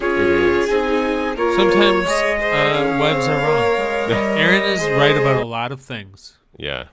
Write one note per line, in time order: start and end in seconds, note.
0.00 0.68 C#4
0.00 0.68 F4
0.00 1.35 G#4
0.00 0.66 C#5
0.66 1.36 C4
0.66 1.36 D#4
0.66 1.34 G#5
1.35 2.03 A#3
1.35 2.05 F4
1.35 1.69 A#4
1.35 2.06 C#5
1.69 2.37 C#5
2.03 2.71 G#3
2.03 3.41 G#4
2.03 2.74 D#5
2.40 2.73 C5
2.72 3.06 C#4
2.72 4.77 C#5
2.72 4.10 F5
3.08 3.42 C4
3.41 3.77 A#3
3.41 4.77 A#4
3.77 4.10 G#3
4.10 4.77 G3
4.10 5.43 D#5
4.77 5.43 G#3
4.77 5.43 G#4
4.77 5.43 C5